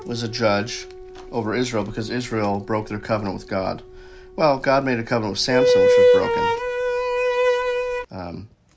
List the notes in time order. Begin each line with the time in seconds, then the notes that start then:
0.00 F#4
5.49 B4
6.22 A#4
6.57 B4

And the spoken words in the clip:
was a judge over Israel because Israel broke their covenant with God. Well, God made a covenant with Samson, which was broken. Um,